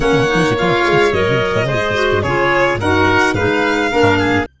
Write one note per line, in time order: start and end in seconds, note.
0.00 0.84 A#3
0.00 0.26 C#4
0.00 1.65 C#5
0.00 0.55 F#5
0.27 0.55 D#4
0.58 1.12 F4
0.58 1.12 F5
0.85 1.12 G#3
1.12 1.67 F#3
1.12 1.68 A#4
1.12 2.22 D#5
1.66 2.23 G#3
1.66 1.93 G#4
1.66 2.22 C5
1.93 2.21 F#4
2.22 2.80 C#3
2.22 2.81 F4
2.22 2.79 G#4
2.22 2.78 C#5
2.80 3.35 D#4
2.80 3.35 F#4
2.80 3.34 A#4
2.80 3.34 F#5
3.34 3.91 G#3
3.34 3.90 D#4
3.34 3.90 B4
3.34 4.46 F5
3.90 4.46 A#3
3.90 4.46 D4
3.90 4.18 A#4
4.18 4.46 G#4